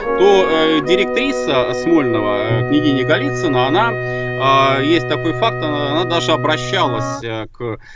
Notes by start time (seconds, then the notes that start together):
0.00 A#3 C#4 F#4 C#5
0.82 B3 D#5
2.48 B2
6.82 C#4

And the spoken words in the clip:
то э, директриса Смольного, э, княгиня Голицына, она есть такой факт, она, она даже обращалась э, к